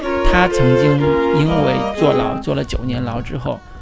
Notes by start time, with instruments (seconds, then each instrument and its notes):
0.00 bassoon C#4, clarinet F4, violin A#4 C#5
0.23 bassoon D#4
0.50 bassoon F4, violin A4 C5
0.97 bassoon A#3, clarinet C#4, violin F4 A#4
1.45 bassoon G3, clarinet A#3, violin A#4 D#5
1.94 bassoon G#3, clarinet C4, violin G#4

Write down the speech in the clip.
他曾经因为坐牢坐了九年牢之后，